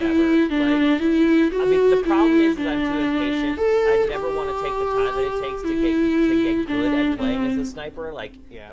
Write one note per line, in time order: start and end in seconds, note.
0.00 0.49 E4
0.49 1.00 D4
1.00 1.51 E4
1.51 2.02 F#4
2.05 2.56 E4
2.56 3.57 D4
3.57 4.08 A4
4.13 5.63 G4
5.63 6.66 E4
6.68 7.17 D4
7.17 7.68 C4